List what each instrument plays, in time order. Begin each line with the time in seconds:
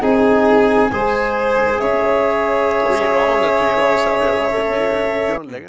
0.00 tuba C4, trombone D#4, violin G#4, flute G#5
0.91 tuba G#3, trombone G#4, violin C5
1.80 tuba C#4, violin C#5, flute E5
4.50 trombone A4